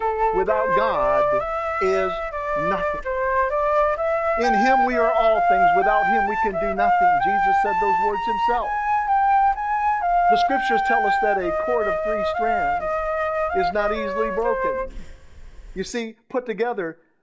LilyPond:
\new Staff \with { instrumentName = "flute" } { \time 4/4 \tempo 4 = 129 a'4 c''4 d''4 e''4~ | e''4 d''4. c''4 d''8~ | d''8 e''4 g''4 e''4 f''8~ | f''8 g''4 a''8 e''8 f''4 g''8~ |
g''8 a''4 ais''4 gis''4 g''8~ | g''8 gis''4 f''4 g''4.~ | g''8 dis''2 f''4 dis''8~ | dis''4 f''8 dis''8 cis''4 c''4 | }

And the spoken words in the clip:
without God is nothing. In him we are all things. Without him we can do nothing. Jesus said those words himself. The scriptures tell us that a cord of three strands is not easily broken. You see, put together,